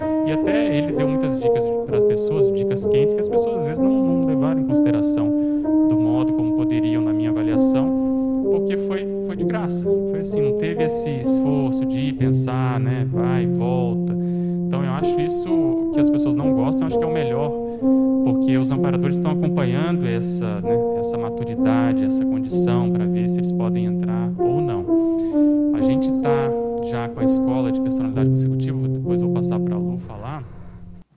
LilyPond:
\new Staff \with { instrumentName = "tuba" } { \time 4/4 \tempo 4 = 64 dis'8 d'8 c'8 ais8 gis8 g8 gis8 ais8 | c'4 d'4 dis'2 | c'4 g4 f8 g8 gis8 ais8 | c'4 c4 f2 |
f'8 e'8 d'8 c'8 ais4 c'4 | f2 ais4 c'4 | f2 f'8 e'8 d'8 c'8 | ais4 c'4 c4 f4 | }